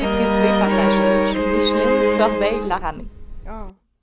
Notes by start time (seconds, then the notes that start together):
0.00 G3 A#3 A#4 D#5
0.66 D#4 C#5
1.33 G#3 G#4 C5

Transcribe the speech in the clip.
est présidé par la juge Micheline Corbeil-Laramé. Ah.